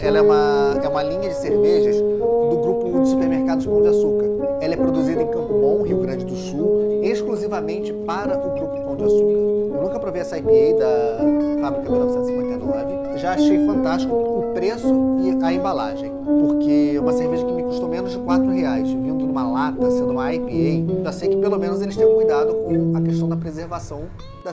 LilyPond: \new Staff \with { instrumentName = "tuba" } { \time 4/4 \tempo 4 = 82 gis4 cis'4 gis4 ais4 | c'4 gis4 cis'8 c'8 ais8 gis8 | fis4 gis2~ gis16 cis'8.~ | cis'16 gis4 cis'4 a4 d'8. |
cis'16 b4 cis'4 d'8 c'8 ais8.~ | ais16 c'4 cis'4 d'4 b8.~ | b4 c'2 b4 | e8 fis8 g4 a4 e4 | }